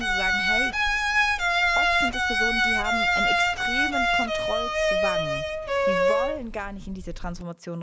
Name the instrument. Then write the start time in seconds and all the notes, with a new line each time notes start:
violin
0.00 F#5
0.72 G#5
1.38 F5
2.12 F#5
2.84 F5
3.57 F#5
3.92 F5
4.27 D#5
5.67 C#5